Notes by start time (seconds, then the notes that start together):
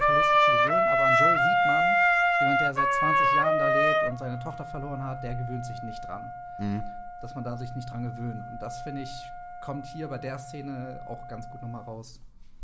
0.00 D5
0.68 E5
1.35 F5
2.75 C#5
3.43 D#5
4.09 F5